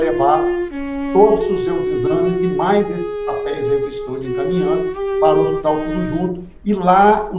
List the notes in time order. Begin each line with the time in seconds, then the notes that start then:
0.00 F4
0.70 C#4
1.40 F#4
2.79 G#4
4.24 F#4
4.94 G4
5.63 D#4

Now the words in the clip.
levar todos os seus exames e mais esses papéis aí que estou lhe encaminhando para o hospital tudo junto e lá o